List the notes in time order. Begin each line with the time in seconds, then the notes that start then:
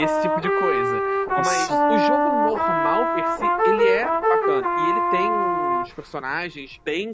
0.00 D#4
0.43 G4
1.29 F#4
1.69 D4
2.56 E4
3.41 F4
3.58 A4
3.78 A#4
4.04 E4
4.22 A4
4.42 G4
4.63 F4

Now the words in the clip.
esse tipo de coisa. Nossa. Mas o jogo normal per si, ele é bacana. E ele tem uns personagens bem